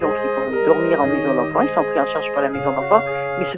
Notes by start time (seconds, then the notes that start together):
0.00 G#3 G#4 C5 D#5
0.49 G3 A#4
0.76 C5
0.99 D#3 G#4 C#5
1.26 G4
1.52 G#3 G#4 C5
2.52 C#3 C#5 F5
2.79 F#4
3.06 G#4